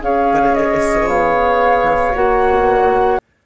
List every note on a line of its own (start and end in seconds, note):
0.00 1.07 C#4
0.00 2.14 G#4
0.00 3.19 C#5
0.00 0.54 F5
0.54 1.07 D#5
1.07 2.14 B3
1.07 2.15 F5
2.14 3.19 A#3
2.14 3.19 F#4
2.14 3.19 F#5